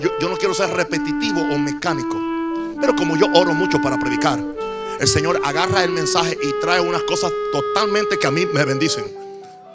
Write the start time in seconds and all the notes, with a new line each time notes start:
0.00 A4
0.88 D4
1.83 E4
2.74 D4
4.54 A4
5.00 G4
5.48 F#4
6.34 G#4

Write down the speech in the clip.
Yo, no quiero ser repetitivo o mecánico. Pero como yo oro mucho para predicar, el Señor agarra el mensaje y trae unas cosas totalmente que a mí me bendicen.